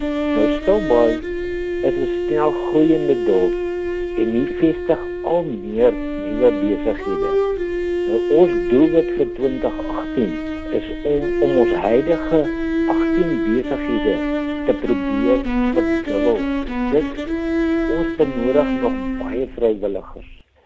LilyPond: \new Staff \with { instrumentName = "viola" } { \time 4/4 \tempo 4 = 99 d'4 dis'4 f'2~ | f'1~ | f'4. d'2 g'8~ | g'8 f'2. dis'8~ |
dis'2~ dis'8 f'4 dis'8~ | dis'8 e'2 d'4.~ | d'8 cis'4 b8 e'8 d'8 cis'8 b8 | cis'16 d'16 e'4. c'2 | }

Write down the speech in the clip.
Nou Stilbaai is 'n snel groeiende dorp en hier vestig al meer nuwe besighede. Nou ons doelwit vir 2018 is om om ons huidige 18 besighede te probeer verdubbel. Dis ons benodig nog baie vrywilligers.